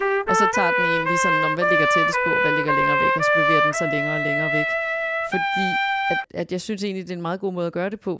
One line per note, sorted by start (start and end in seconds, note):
0.00 0.26 G4
0.27 0.52 A4
0.52 1.05 B4
1.05 1.58 C5
1.60 2.12 D5
2.12 2.65 B4
2.67 3.19 C5
3.19 3.72 D5
3.73 5.31 E5
5.31 6.24 G5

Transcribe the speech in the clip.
Og så tager den egentlig sådan, om hvad ligger tættest på, og hvad ligger længere væk, og så bevæger den sig længere og længere væk. Fordi at, at jeg synes egentlig, det er en meget god måde at gøre det på,